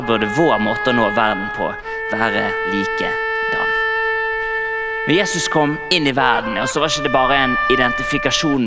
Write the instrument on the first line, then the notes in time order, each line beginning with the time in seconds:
oboe
0.00 G#4
1.83 A4
6.17 A#4
6.42 C5
6.75 D5